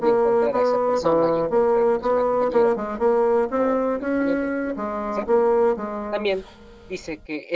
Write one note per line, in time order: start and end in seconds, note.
0.00 0.50 A#3
0.51 1.01 B3
1.02 1.50 E3
1.50 2.00 A#3
2.01 2.51 B3
2.52 2.76 A#3
2.76 2.98 G#3
2.98 3.48 A#3
3.50 4.00 C4
4.00 4.75 C#4
4.76 5.26 G#3
5.27 5.76 A#3
5.76 6.26 G#3